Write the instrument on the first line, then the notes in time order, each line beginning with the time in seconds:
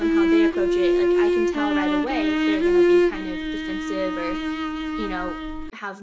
viola
0.00 E4
0.53 F4
1.53 D4
2.09 D#4
2.60 F4
3.10 D#4